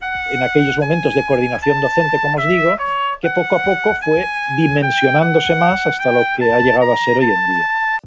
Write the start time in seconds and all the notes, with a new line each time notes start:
0.01 F#5
0.81 G#5
1.61 A5
2.37 E5
2.78 C#5
3.23 F#5
4.01 G#5
4.81 G5
5.21 F#5
5.99 G5
6.40 A5
6.81 A#5
7.20 A5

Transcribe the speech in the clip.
en aquellos momentos de coordinación docente, como os digo, que poco a poco fue dimensionándose más hasta lo que ha llegado a ser hoy en día.